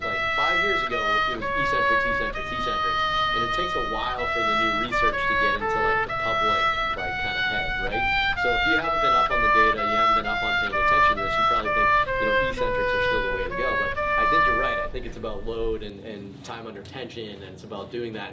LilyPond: \new Staff \with { instrumentName = "oboe" } { \time 4/4 \tempo 4 = 129 e''2 dis''4 cis''4~ | cis''4 dis''2.~ | dis''4 e''4. d''8 cis''4 | a'4 e''2 fis''4~ |
fis''4 g''4 f''4 e''4 | d''4 e''4 f''4 d''4 | e''4 d''4 c''4 b'4~ | b'4 cis''4 d''2 | }